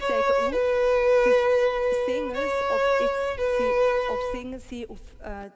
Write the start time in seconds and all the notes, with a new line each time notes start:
0.00 C#5
0.52 B4
2.33 C#5
3.37 B4